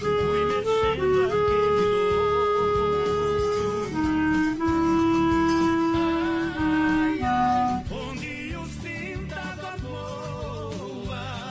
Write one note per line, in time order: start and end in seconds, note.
0.00 0.63 G#4
0.63 0.95 A4
0.97 1.28 F#4
1.28 3.89 G#4
3.90 4.55 D#4
4.56 6.52 E4
6.52 7.17 D#4
7.17 7.82 B3